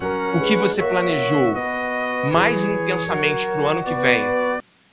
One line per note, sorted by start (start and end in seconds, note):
0.00 0.37 F#3
0.00 0.77 C#4
0.00 0.37 A#4
0.00 0.77 F#5
0.37 0.77 G#3
0.37 0.75 B4
0.77 1.54 A#3
0.77 2.32 F#4
0.77 1.54 C#5
0.77 1.54 E5
1.54 2.31 B3
1.54 3.07 B4
1.54 2.30 D#5
2.30 3.08 E3
2.30 3.08 G#4
2.30 3.84 C#5
3.07 3.85 F#3
3.07 4.60 F#4
3.07 3.84 A#4
3.84 4.60 B3
3.84 4.60 B4
3.84 4.60 D5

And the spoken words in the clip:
o que você planejou mais intensamente para o ano que vem